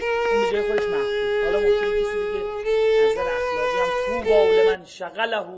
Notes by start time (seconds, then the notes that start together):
0.00 A#4
0.54 G#4
2.64 A4
3.16 B4
4.24 A4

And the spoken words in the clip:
اون به جای خودش محفوظ. حالا ممکنه کسی بگه از نظر اخلاقی هم تو باول من شغله